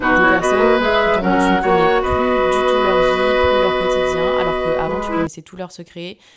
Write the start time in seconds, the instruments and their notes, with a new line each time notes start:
0.00 bassoon B2, clarinet D#4, oboe F#4, flute B4
0.20 clarinet E4, flute C#5
0.39 bassoon B3, clarinet F#4, oboe B4, flute D#5
0.58 bassoon A#3
0.79 bassoon G#3, clarinet G#4, flute E5
1.20 bassoon F#3, clarinet C#4, oboe A#4, flute F#5
1.60 bassoon A#3, clarinet F#4, oboe C#5
2.02 bassoon B3, oboe B4, flute D#5
4.85 bassoon G#3, flute B4
5.08 clarinet E4